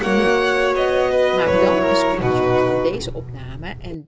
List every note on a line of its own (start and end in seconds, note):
0.00 0.74 A#3
0.00 1.48 F#4
0.00 1.11 C#5
0.00 0.73 F#5
0.74 1.47 B3
0.74 1.46 D#5
1.11 1.81 B4
1.46 2.20 F#3
1.46 2.19 E4
1.46 2.19 C#5
1.81 2.17 A#4
2.19 2.93 B2
2.19 2.92 D#4
2.19 2.94 F#4
2.19 2.95 B4